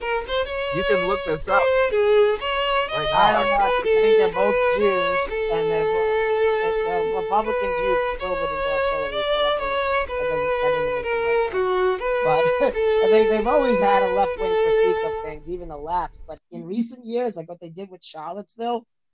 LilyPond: \new Staff \with { instrumentName = "violin" } { \time 4/4 \tempo 4 = 125 ais'8 c''8 cis''2 c''4 | gis'4 cis''4 dis''4 cis''8 b'8 | a'4 b'4 cis''4 a'4~ | a'2.~ a'8 b'8~ |
b'4 cis''2 d''4 | cis''4 b'2 ais'4 | fis'4 b'4. a'4. | b'2 a'2 | }